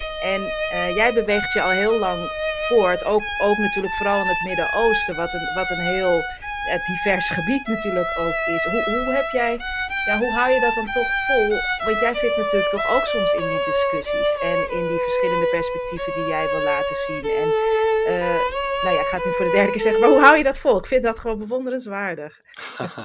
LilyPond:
\new Staff \with { instrumentName = "violin" } { \time 4/4 \tempo 4 = 94 dis''2 fis''4 dis''4~ | dis''4 gis''4 a''4 gis''4 | fis''2 gis''2 | e''2. fis''8 g''8 |
a''4 g''4 fis''8 e''8 d''4 | e''8 d''8 cis''4 d''8 cis''8 b'4~ | b'4 cis''2 a'4~ | a'8 b'8 cis''4 b'4 a'4 | }